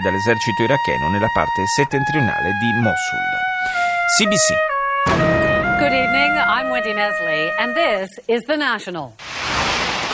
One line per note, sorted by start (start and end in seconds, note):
0.00 1.87 A#5
1.90 2.82 G#5
2.82 3.73 F#5
3.73 4.20 F5
4.24 4.68 D#5
4.68 5.15 C#5
5.17 5.62 D#5
5.62 6.56 F5
6.57 7.97 D#5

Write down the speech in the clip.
dalle dall'esercito iracheno nella parte settentrionale di Mosul. CBC. Good evening, I'm Wendy Mesley, and this is The National.